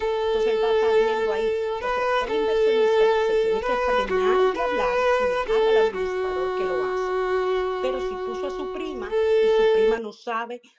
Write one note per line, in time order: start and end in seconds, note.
0.00 1.81 A4
1.81 2.26 B4
2.28 3.62 A4
3.62 4.07 B4
4.09 4.55 F#4
4.55 5.46 B4
5.47 5.92 A4
5.93 9.09 F#4
9.09 9.98 A4